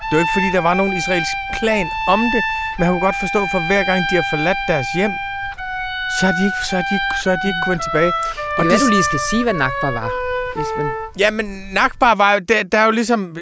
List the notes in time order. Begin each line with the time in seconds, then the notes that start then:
0.00 A5
0.56 G5
1.68 A5
2.77 G5
5.57 F#5
6.67 G5
7.24 F#5
7.78 E5
8.36 D5
9.46 C#5
10.01 B4
10.55 A4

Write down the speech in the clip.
Det var ikke, fordi der var nogen israelsk plan om det, men han kunne godt forstå, for hver gang de har forladt deres hjem, så har de ikke, så har de, så har de ikke mm. kunnet tilbage. Det og det, du lige skal sige, hvad Nakba var. Hvis man... Ja, men Nakba var jo, der, der er jo ligesom...